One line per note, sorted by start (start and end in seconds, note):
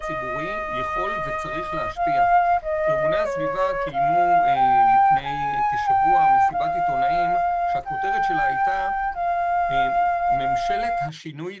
0.00 1.94 D#5
1.95 2.61 F5
2.61 3.24 D#5
3.24 3.90 C#5
3.92 4.54 F5
4.54 5.19 G5
5.24 5.85 G#5
5.85 6.51 G5
6.52 7.82 F5
7.84 9.14 G5
9.14 11.09 F5